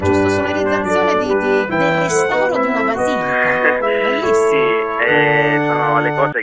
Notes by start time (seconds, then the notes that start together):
0.00 G2 D4 G4 B4
0.44 G3
0.65 C5
0.84 F#3 A4 D5
1.24 G3 G4 B4
1.68 E3 E4 B4 G5
2.09 A3 C5 F#5
2.29 B3 D#4 B4
2.52 C4 E4 E5
2.75 A4
2.94 B3 F#4 B4 D#5
3.80 G#3 E4 E5
4.20 A3 A4 C#5
5.06 D3 D4 F#5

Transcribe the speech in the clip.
giusto? Sonorizzazione di, di- del restauro di una basilica. Bellissimo. Sì, eh, sono le cose